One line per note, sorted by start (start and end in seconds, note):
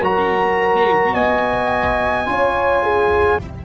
0.00 1.13 F#3
0.00 2.26 F#4
0.00 1.13 A#4
0.00 1.14 A#5
1.13 2.26 B3
1.13 2.27 D#5
1.13 3.39 G#5
2.26 3.39 C#4
2.26 3.39 F4
2.26 2.83 C#5
2.83 3.39 G#4